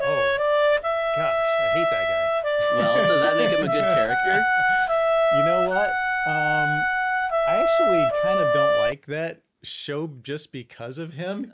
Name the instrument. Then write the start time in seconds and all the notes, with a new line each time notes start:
clarinet
0.00 C#5
0.38 D5
0.82 E5
2.43 D5
3.66 E5
4.07 F#5
4.88 E5
5.69 F#5
7.30 E5
8.11 D5